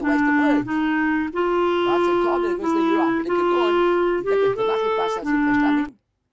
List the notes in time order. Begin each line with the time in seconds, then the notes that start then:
0.00 D4
0.64 D#4
1.33 F4
2.59 E4
3.25 F4
4.23 G4
4.55 A4
5.22 D4